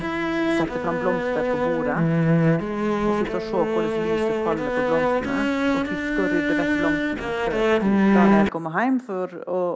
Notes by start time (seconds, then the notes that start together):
0.00 E4
0.68 B3
1.95 E3
2.59 G#3
3.28 A3
4.57 B3
5.24 C#4
5.85 D4
7.18 A#3
7.51 A3
7.81 G3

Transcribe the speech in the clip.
sette fram blomster på bordet og sitte og se hvordan lyset faller på blomstene. Og huske å rydde vekk blomstene før mm. Daniel kommer hjem, for å,